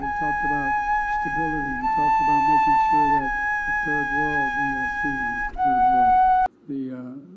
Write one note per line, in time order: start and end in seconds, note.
0.00 1.81 G#5
1.81 3.19 A5
3.20 5.50 G#5
5.56 6.46 F#5